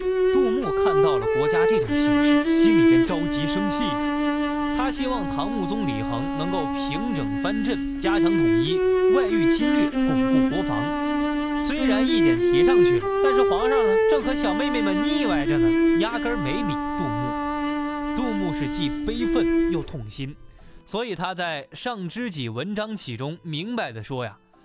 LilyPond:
\new Staff \with { instrumentName = "viola" } { \time 4/4 \tempo 4 = 97 fis'4 g'4 a'4 d'4 | e'4 d'2. | cis'1~ | cis'4 e'4 fis'4 e'8 d'8 |
c'4 d'2 c'8 e'8 | f'4 g'4 a'4 d'4~ | d'4 e'4 d'2~ | d'2. e'4 | }